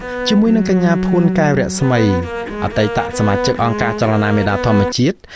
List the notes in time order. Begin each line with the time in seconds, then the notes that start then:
0.00 B3
0.45 F#3
1.79 B3
2.23 A#3
2.49 G#3
2.70 A#3
3.11 B3
3.57 G#3
4.06 A#3
4.49 B3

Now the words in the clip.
ជាមួយនឹងកញ្ញាភួនកែវរស្មីអតីតសមាជិកអង្គការចលនាមេដាធម្មជាតិ